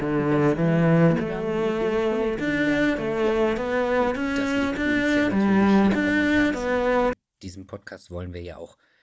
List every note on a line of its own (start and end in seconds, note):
0.00 0.56 D3
0.56 1.16 E3
1.19 2.38 A3
2.38 2.97 D4
2.97 3.56 A3
3.56 4.15 B3
4.15 4.74 C#4
4.76 5.31 D4
5.31 5.91 G3
5.94 6.53 D4
6.53 7.13 B3